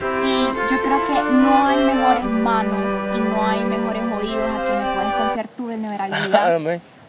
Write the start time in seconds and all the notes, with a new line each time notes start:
0.00 C4 E4 G4 C5
0.53 F4 A4
0.84 E4
1.11 D4 D5
1.38 B4
1.64 C4 G4 C5 E5
1.92 A4 D5 F5
2.20 G3 G4 B4 D5
4.26 C4 C5 E5
4.54 F5
4.81 D5 G5
5.10 B3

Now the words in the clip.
Y yo creo que no hay mejores manos y no hay mejores oídos a quien le puedes confiar tu vulnerabilidad, Amén.